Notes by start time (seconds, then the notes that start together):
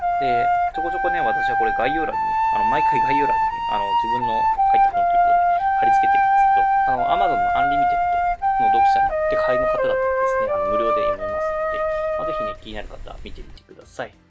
0.00 F5
0.72 G5
2.10 A5
3.49 A#5
4.20 A5
4.56 G5
4.92 F5
5.58 G5
6.96 F5
8.40 G5
9.09 D#5
9.77 C5
10.46 D5
11.17 D#5